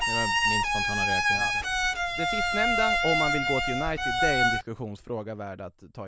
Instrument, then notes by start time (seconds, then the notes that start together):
violin
0.00 A#5
0.63 G#5
1.63 F#5
1.95 F5
3.97 F#5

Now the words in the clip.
Det var min spontana reaktion Ja. Det sistnämnda, om man vill gå till United, det är en diskussionsfråga värd att ta